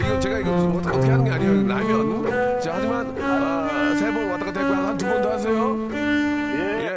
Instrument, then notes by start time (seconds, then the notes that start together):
double bass
0.01 C4
0.43 F3
0.91 C3
1.37 G3
1.79 A3
2.29 B3
2.70 C4
3.20 C#4
3.63 D4
4.54 C#4
5.02 B3
5.46 A3
5.92 D4